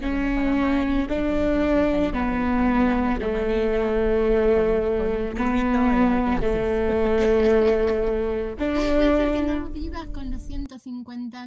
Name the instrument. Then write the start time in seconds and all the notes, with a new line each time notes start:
viola
0.00 C#4
1.09 D4
2.13 B3
3.20 A3
5.37 B3
6.41 A3
8.59 D4